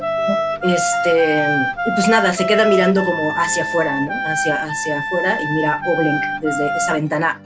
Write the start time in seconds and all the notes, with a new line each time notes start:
0.00 E5
0.60 F5
1.17 G5
1.75 F5
2.35 E5
2.94 A5
4.08 G5
4.67 A5
5.80 G5
6.43 F5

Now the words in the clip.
este y pues nada, se queda mirando como hacia afuera, ¿no? Hacia, hacia afuera y mira Oblenk desde esa ventana